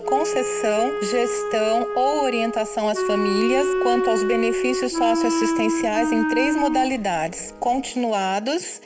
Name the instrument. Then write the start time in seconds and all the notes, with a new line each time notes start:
clarinet
0.00 G#4
2.93 F#4
4.90 E4
5.90 D#4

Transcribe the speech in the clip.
concessão, gestão ou orientação às famílias quanto aos benefícios socioassistenciais em três modalidades: continuados,